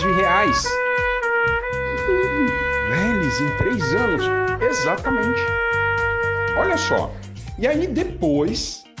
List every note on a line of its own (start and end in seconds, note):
0.00 0.60 C#5
0.64 1.21 B4
1.21 1.61 A#4
1.61 3.79 B4
3.79 4.18 A#4
4.18 4.58 F#4
4.60 5.00 B4
5.04 7.04 A#4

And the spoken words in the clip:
de reais. Velhos, em três anos, exatamente. Olha só, e aí depois,